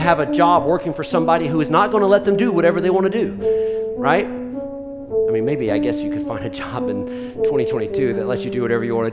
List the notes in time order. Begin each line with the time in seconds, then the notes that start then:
0.00 C#4
0.25 D4
0.56 C#4
1.11 B3
2.23 G3
3.41 A3
3.96 B3
4.52 C#4
5.09 A3
5.67 D4
6.22 C#4
6.78 B3
7.37 A3
7.89 G3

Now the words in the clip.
have a job working for somebody who is not going to let them do whatever they want to do, right? I mean, maybe I guess you could find a job in 2022 that lets you do whatever you want